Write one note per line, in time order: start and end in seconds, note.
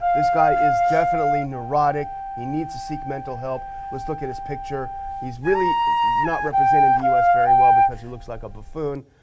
0.00 1.44 F5
1.44 5.43 G5
5.43 5.54 G#5
5.54 6.24 A#5
6.24 6.48 G#5
6.51 7.00 G5
7.01 7.45 F5
7.45 7.94 G5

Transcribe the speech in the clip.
This guy is definitely neurotic. He needs to seek mental help. Let's look at his picture. He's really not representing the U.S. very well because he looks like a buffoon.